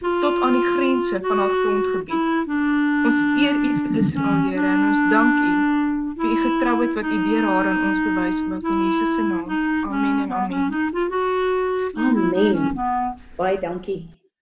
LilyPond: \new Staff \with { instrumentName = "clarinet" } { \time 4/4 \tempo 4 = 146 f'2. fis'4~ | fis'4 e'4 d'2~ | d'2 cis'4 d'4~ | d'2. e'4~ |
e'4 dis'2.~ | dis'4 e'2 dis'4 | cis'4 b8 cis'8 dis'8 f'8 fis'4~ | fis'4 dis'8 e'8 dis'8 cis'8 b4 | }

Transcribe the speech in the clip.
tot aan die grense van haar grondgebied. Ons eer U vir Israel, Here, en ons dank U vir U getrouheid wat U deur haar aan ons bewys ook in Jesus se naam. Amen en amen. Amen. Baie dankie,